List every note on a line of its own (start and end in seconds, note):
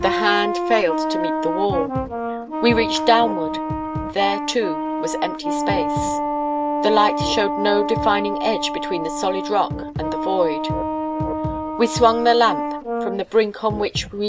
0.00 0.83 F4
0.85 1.66 D#4
1.66 1.87 C#4
1.87 2.07 C4
2.07 2.48 A#3
2.48 4.13 D#4
4.14 4.56 D4
4.57 5.39 D#4
5.39 9.94 D4
9.94 12.42 D#4
12.42 12.81 D4
12.81 13.23 A#3